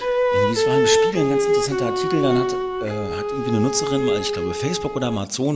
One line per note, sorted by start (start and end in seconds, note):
0.00 0.55 B4
0.55 1.13 A4
1.14 1.70 G#4
1.70 2.86 F#4
2.88 5.19 G#4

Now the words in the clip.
irgendwie, es war im Spiegel ein ganz interessanter Artikel, dann hat, äh, hat irgendwie eine Nutzerin mal, ich glaube, Facebook oder Amazon